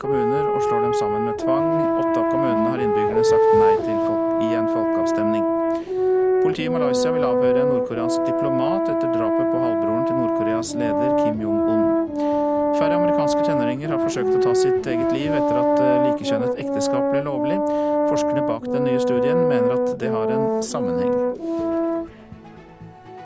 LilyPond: \new Staff \with { instrumentName = "horn" } { \time 4/4 \tempo 4 = 87 gis'2 e'2 | gis'8 a'4 e'2~ e'8~ | e'8 fis'4 b2 e'8~ | e'2.~ e'8 d'8~ |
d'8 e'4 d'2~ d'8 | e'8 fis'4 e'8 d'4. cis'16 b16 | cis'4 d'2 b4~ | b4 a4 b4 e'4 | }